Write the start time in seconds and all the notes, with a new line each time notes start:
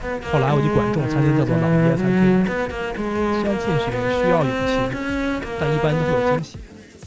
0.01 B3
0.22 A#3
0.49 G#3
0.98 D#3
1.48 E3
1.96 F#3
2.47 B3
2.70 A#3
2.96 G#3
3.46 A#3
3.92 B3
4.42 C4
4.92 C#4
5.43 A#3
5.89 B3